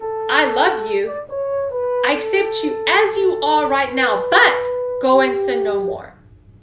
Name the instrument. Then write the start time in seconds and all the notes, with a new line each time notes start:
horn
0.00 A4
1.06 D5
1.29 C#5
1.71 B4
2.12 A4
3.83 B4
5.10 G4